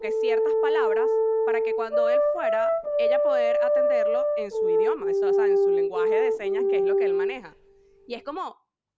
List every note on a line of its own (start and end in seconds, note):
0.00 1.90 A4
1.90 2.35 D5
2.35 2.83 E5
2.84 4.50 D5
4.50 4.98 A4
5.00 5.92 G4
5.92 6.40 A4
6.42 7.37 G4